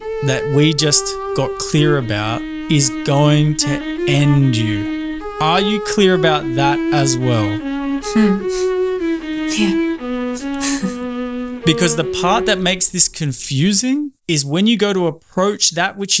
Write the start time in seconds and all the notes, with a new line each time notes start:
0.00 A4
0.79 G4
1.77 F4
2.01 D#4
3.60 D4
3.80 D#4
3.97 F4
4.21 D4
4.40 D#4
5.20 G#4
5.99 F#4
6.40 E4
7.20 D#4
7.60 C#4
8.01 G#4
8.40 F#4
9.00 E4
9.22 D#4
9.58 E4
9.98 B3
10.39 C#4
10.80 B3
11.62 A#3
12.00 F#3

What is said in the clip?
that we just got clear about is going to end you. Are you clear about that as well? Hmm. Yeah. Because the part that makes this confusing is when you go to approach that which